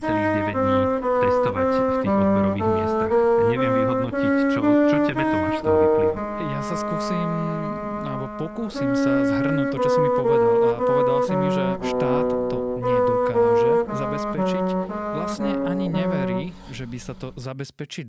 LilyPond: \new Staff \with { instrumentName = "bassoon" } { \time 4/4 \tempo 4 = 117 dis'4 c'4 b4 c'4 | g4 a4 ais4 c'4 | cis'4 d'4 dis'4 dis4 | gis1~ |
gis4 cis'2 b4 | ais4 b4 fis4 b,4~ | b,4 b4 ais4 gis4 | fis4 gis4 cis4 fis4 | }